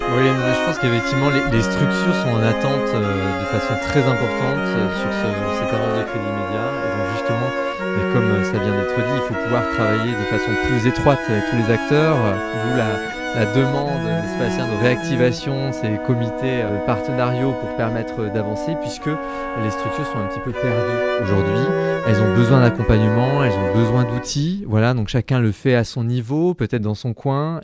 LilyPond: <<
  \new Staff \with { instrumentName = "violin" } { \time 4/4 \tempo 4 = 79 dis''4 f''4 dis''2 | f''2 dis''2 | cis''2.~ cis''16 dis''8.~ | dis''16 e''4 fis''4 gis''4.~ gis''16~ |
gis''16 fis''2 gis''4.~ gis''16~ | gis''16 fis''2.~ fis''8.~ | fis''2. d''4 | cis''2 b'2 | }
  \new Staff \with { instrumentName = "trumpet" } { \time 4/4 gis'8 fis'8 f'4 ais'4 gis'4~ | gis'4 ais'2 gis'8 fis'8 | f'2~ f'16 ais'4 b'8.~ | b'16 ais'4 b'2 cis''8.~ |
cis''4~ cis''16 b'2~ b'8.~ | b'1~ | b'4 cis''2 b'4~ | b'4 ais'4 fis'2 | }
  \new Staff \with { instrumentName = "horn" } { \time 4/4 f'8 dis'8 cis'2 c'4 | cis'2~ cis'8 c'16 ais16 c'4 | cis'2~ cis'16 fis'4.~ fis'16~ | fis'16 e'4 fis'4 e'4.~ e'16~ |
e'4~ e'16 dis'4 e'4.~ e'16~ | e'16 dis'2.~ dis'8. | d'4 cis'2 fis'4 | g'4 fis'8 e'8 d'2 | }
  \new Staff \with { instrumentName = "cello" } { \time 4/4 c'4 cis'4 fis4 gis4 | cis'8 c'8 ais8 gis8 fis8 g8 gis8 a8 | ais2~ ais16 fis4 b8.~ | b16 cis'4 dis'4 e'8 dis'8 cis'8 b16~ |
b16 a4 b4 e8 fis8 gis8 e16~ | e16 b2.~ b8.~ | b4 ais2 b4 | e4 fis4 b2 | }
>>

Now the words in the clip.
Oui, non, mais je pense qu'effectivement, les, structures sont en attente euh, de façon très importante euh, sur ce, cette avance de crédit immédiat. Et donc, justement, mais comme euh, ça vient d'être dit, il faut pouvoir travailler de façon plus étroite avec tous les acteurs, d'où la, la, demande de Sébastien de réactivation ces comités partenariaux pour permettre d'avancer, puisque les structures sont un petit peu perdues aujourd'hui. Elles ont besoin d'accompagnement, elles ont besoin d'outils. Voilà, donc chacun le fait à son niveau, peut-être dans son coin.